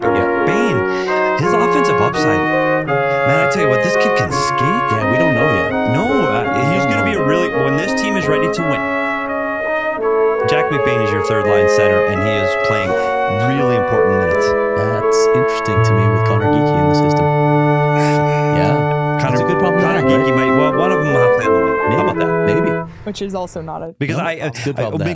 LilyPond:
<<
  \new Staff \with { instrumentName = "trumpet" } { \time 4/4 \tempo 4 = 84 ais'4. c''8 cis''4 dis''4 | f''4 dis''4 cis''4 dis''4 | fis''4 f''4 dis''2 | e''4 dis''4 cis''2 |
dis''4 e''4 fis''4 d''4~ | d''4 cis''2 fis''4~ | fis''2. d''4 | e''4 d''4 c''4 b'4 | }
  \new Staff \with { instrumentName = "horn" } { \time 4/4 f'4 fis'4 gis'4 ais'8 c''8 | cis''4 c''4 gis'2~ | gis'1~ | gis'2 a'8 b'8 cis''8 ais'16 cis''16 |
c''4 cis''2 b'4~ | b'4 a'2.~ | a'2. g'4~ | g'4 a'8 b'8 e'8 fis'8 gis'4 | }
  \new Staff \with { instrumentName = "trombone" } { \time 4/4 cis'4. dis'8 f'4 fis'4 | gis'4. fis'8 f'4 dis'8 cis'8 | dis'8 c'8 cis'4 c'8 cis'8 dis'8 c'8 | cis'4. dis'8 e'8 fis'8 gis'4~ |
gis'2 fis'2 | e'2. d'4~ | d'1 | c'4. b8 c'8 d'8 e'4 | }
  \new Staff \with { instrumentName = "tuba" } { \time 4/4 ais8 gis8 fis4 f4 dis4 | cis4 gis4 cis4 c'8 ais8 | c'8 gis8 cis'4 gis8 ais8 c'8 gis8 | cis'2 a2 |
gis4 cis'4 ais4 b8 a8 | gis4 a4 a,4 d4~ | d2. b4 | c'4 fis8 gis8 a4 e4 | }
>>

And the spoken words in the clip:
But Yep. McBain, his offensive upside, man, I tell you what, this kid can skate. Yeah, we don't know yet. No, uh, he's going to be a yet. really when this team is ready to win. Jack McBain is your third line center, and he is playing really important minutes. That's interesting to me with Conor Geekie in the system. Yeah, Connor, That's a good problem to have, Geeky right? might. Well, one of them will have to play on the wing. maybe How about that? Maybe. Which is also not a Because I, it's a I, good I problem to.